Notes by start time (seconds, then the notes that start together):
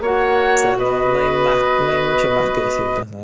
0.00 A#3 F#4 C#5 F#5
0.77 B3 B4 D#5